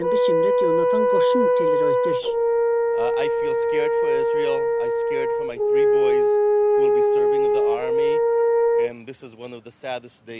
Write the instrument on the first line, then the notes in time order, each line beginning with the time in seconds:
horn
0.00 B4
2.24 A#4
5.56 G#4
7.79 A#4